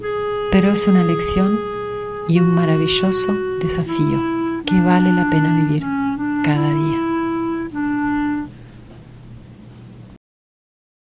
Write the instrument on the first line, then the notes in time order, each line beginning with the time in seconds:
clarinet
0.00 G#4
2.33 F#4
3.85 E4
4.63 D4
5.78 C#4
6.16 D4
6.54 E4
7.70 D4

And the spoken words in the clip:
pero es una lección y un maravilloso desafío que vale la pena vivir cada día.